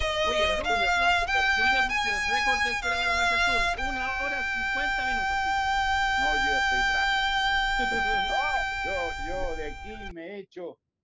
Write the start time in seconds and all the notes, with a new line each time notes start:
0.00 D#5
0.63 F5
1.26 G5
1.89 G#5
2.81 F5
3.77 G5